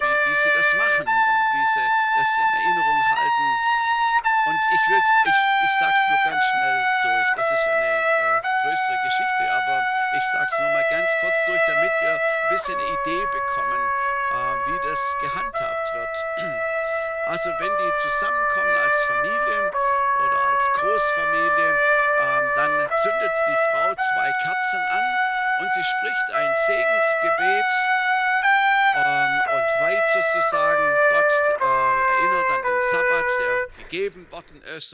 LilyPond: \new Staff \with { instrumentName = "trumpet" } { \time 4/4 \tempo 4 = 57 d''4 a''2 ais''4 | a''4 g''4 fis''4 e''4 | fis''2 e''2 | cis''2~ cis''8. e''4~ e''16~ |
e''8. d''2 cis''4 d''16~ | d''4.~ d''16 e''4 fis''4~ fis''16~ | fis''4 e''4 fis''4 g''8 fis''8 | e''4 d''4 c''4 b'4 | }